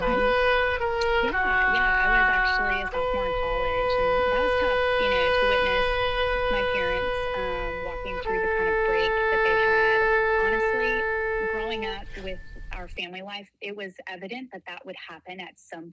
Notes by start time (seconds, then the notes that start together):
0.00 B4
0.79 A#4
1.32 F#4
2.92 B4
8.24 A4